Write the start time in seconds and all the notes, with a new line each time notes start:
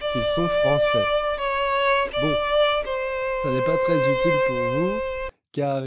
0.00 D5
1.38 C#5
2.12 D5
2.85 C5